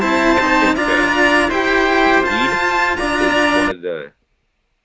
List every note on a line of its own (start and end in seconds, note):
0.00 0.76 C4
0.00 0.37 E4
0.00 0.74 C5
0.00 0.75 A5
0.40 0.76 D#4
0.75 1.49 D4
0.75 1.50 F4
0.75 1.49 D5
0.75 1.50 A#5
1.49 2.22 E4
1.49 2.24 G4
1.49 2.97 C5
1.49 2.24 G5
2.22 2.96 F4
2.22 3.71 F4
2.22 2.96 A5
2.96 3.71 D4
2.96 3.71 D5
2.96 3.70 A#5